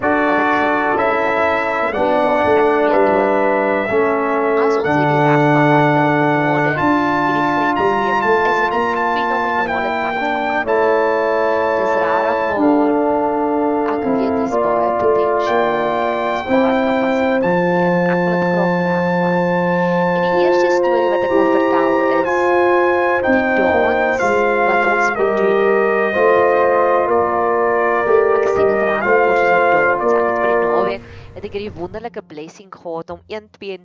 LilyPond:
<<
  \new Staff \with { instrumentName = "trumpet" } { \time 4/4 \tempo 4 = 62 d''4 e''4 fis''4 e''4~ | e''4 fis''2 a''4 | ais''8 a''8 ais''16 a''8. g''4 a''4~ | a''4 f''2. |
g''2 a''2~ | a''4. ais''4. gis''4 | g''4 f''4 dis''2 | d''4. dis''8 f''4 d''4 | }
  \new Staff \with { instrumentName = "horn" } { \time 4/4 a'2 d''4 b'4 | a'2. d''4~ | d''2. cis''4~ | cis''4 a'2 d''4~ |
d''4 c''2.~ | c''1~ | c''2 ais'4 c''4 | ais'2 c''4 ais'4 | }
  \new Staff \with { instrumentName = "trombone" } { \time 4/4 fis'4 e'4 d'2 | cis'4 d'2 f'4~ | f'2 e'8 d'8 e'4~ | e'4 d'4. e'8 f'4~ |
f'4 e'4 f'2~ | f'2 g'4 f'4 | dis'4 f'4 g'4 f'4~ | f'4 g'4 f'2 | }
  \new Staff \with { instrumentName = "tuba" } { \time 4/4 d'4 cis'4 b8 a8 g4 | a4 d2 d'4 | g8 a8 ais2 a4~ | a4 d'4. c'8 ais8 a8 |
ais4 c'4 f2~ | f4 f'4 e'4 f'4 | c'8 ais8 gis4 g4 a4 | ais4 a8 g8 a4 ais4 | }
>>